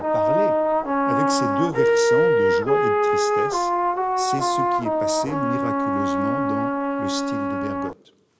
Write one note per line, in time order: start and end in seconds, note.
0.00 0.84 D#4
0.84 1.72 C#4
1.74 2.63 A#4
2.66 3.52 G#4
3.52 3.96 F4
3.96 4.39 F#4
4.39 4.83 F4
4.83 5.27 D#4
5.29 7.93 C#4